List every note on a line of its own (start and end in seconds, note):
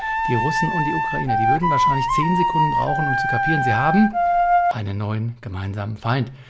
0.00 1.25 A5
1.26 1.58 G5
1.61 1.92 B5
1.92 2.08 A#5
2.08 2.22 C6
2.22 2.84 A#5
2.86 4.11 G5
4.12 4.71 F5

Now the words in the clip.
Die Russen und die Ukrainer, die würden wahrscheinlich zehn Sekunden brauchen, um zu kapieren, sie haben einen neuen gemeinsamen Feind.